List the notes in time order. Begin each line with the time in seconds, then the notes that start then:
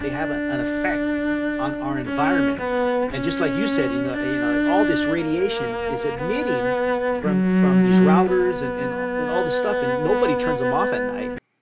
0.00 D4
2.06 C#4
2.58 B3
3.11 C#4
4.14 D4
5.17 A#3
6.18 B3
7.24 F#3
8.27 B3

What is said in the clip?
they have an, an effect on our environment. And just like you said, you know, you know, all this radiation is emitting from from these routers and and all, and all this stuff, and nobody turns them off at night.